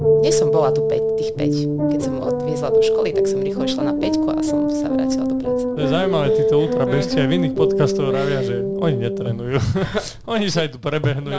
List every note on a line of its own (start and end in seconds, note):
0.00 1.33 A3
1.36 1.78 D3
1.78 2.00 D4
2.00 2.23 C4
2.23 2.67 B3
2.67 3.12 A3
3.12 3.56 G3
3.56 3.77 C4
3.77 4.00 D4
4.02 4.46 D#4
4.47 4.87 D4
4.87 5.43 C4
5.43 5.77 B3
5.80 6.01 C4
6.01 6.24 G3
6.24 6.67 A3
6.67 7.10 B3
7.10 7.54 C4
7.55 9.33 G3